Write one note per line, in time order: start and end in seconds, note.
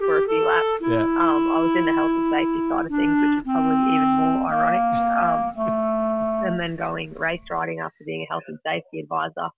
0.00 0.26 G4
0.26 0.79 A4
0.80 2.88 E4
2.88 3.41 D4
3.44 4.47 C4
4.47 5.52 A#3
5.55 6.60 A3